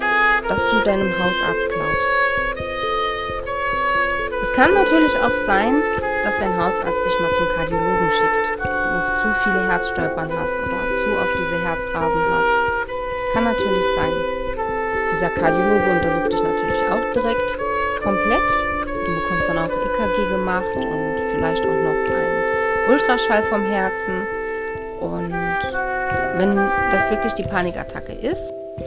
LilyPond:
\new Staff \with { instrumentName = "oboe" } { \time 4/4 \tempo 4 = 70 gis'8 ais'8 c''4 cis''4 dis''4 | cis''4 b'4. a'8 gis'8 a'8 | b'4 a'4 fis'2 | b'2 ais'4 b'4~ |
b'4 a'4 g'4 a'4 | b'8 cis''8 d''4 cis''4 b'4 | a'1~ | a'4. g'8 fis'4 g'4 | }